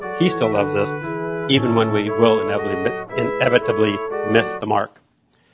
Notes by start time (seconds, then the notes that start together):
0.00 F#3 F#4 A4 D5
0.26 E3 C#5
0.42 E5
0.52 D3 B4
1.01 E3 E4 G#4
1.53 A2 C#4 E4 A4
2.03 A3 E4 A4 C#5
2.56 G#3 F#4 D#5
2.82 F#3
3.08 G#3 E4 B4 E5
3.59 A3 A4 C#5
4.09 G#3 F#4 D5
4.36 F#3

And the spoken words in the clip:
He still loves us, even when we will inevitably, miss the mark.